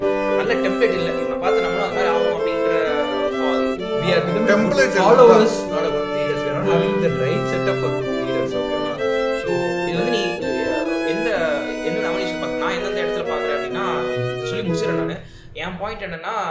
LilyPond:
<<
  \new Staff \with { instrumentName = "violin" } { \time 4/4 \tempo 4 = 127 b'4 e''2 f''4 | e''8 d''8 c''4 d''4 e''4 | d''4 c''4 b'2 | d''2 b'4 e''4~ |
e''4 d''8 c''8 d''4 e''4 | a''4 gis''4 a''4 gis''4 | fis''2. dis''4 | e''4 dis''2 b'4 | }
  \new Staff \with { instrumentName = "clarinet" } { \time 4/4 g'2. a'4 | b'4 a'4. g'4. | a'2 g'2 | a'2 g'2~ |
g'2. c''4~ | c''4 d''4 c''4 b'4~ | b'1 | cis''4 b'4. ais'8 gis'4 | }
  \new Staff \with { instrumentName = "horn" } { \time 4/4 d'4 c'2. | b4 e'4 d'4 c'4 | a4 d'2.~ | d'2. c'4~ |
c'8 d'8 e'4 d'4 c'4 | f'2 e'2 | dis'2. gis'4 | fis'2. e'4 | }
  \new Staff \with { instrumentName = "tuba" } { \time 4/4 g4 c'4 b4 a4 | gis4 a4 b4 c'4 | fis2 g2 | fis2 g4 c4~ |
c4 c'4 b4 a4 | f4 ais4 c'8 dis'8 e'4 | b1 | ais4 b4 b,4 e4 | }
>>